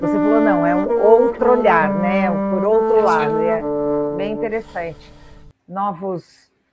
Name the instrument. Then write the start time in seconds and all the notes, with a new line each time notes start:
bassoon
0.00 D4
0.87 A#3
1.38 A3
1.79 G3
2.69 A3
3.58 D3